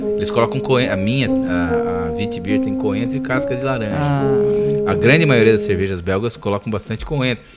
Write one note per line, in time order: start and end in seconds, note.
0.00 0.82 G#3
0.82 1.23 C#4
1.26 1.67 C4
1.67 2.48 A#3
2.48 3.31 C4
3.33 4.17 C#4
4.17 5.82 G#3